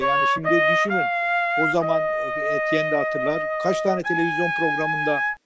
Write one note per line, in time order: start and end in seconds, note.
0.00 0.41 C#5
0.44 0.88 D#5
0.89 1.78 F5
1.80 4.03 D#5
4.03 5.37 G#5